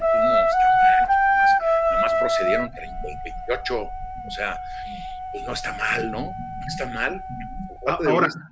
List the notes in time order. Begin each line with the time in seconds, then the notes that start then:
0.00 E5
0.52 F#5
1.07 G5
1.59 E5
2.66 F#5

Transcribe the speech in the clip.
pues no, está mal, pues, nada, más, nada más procedieron 30, 28, o sea, pues no está mal, ¿no? No está mal. Ah, ahora,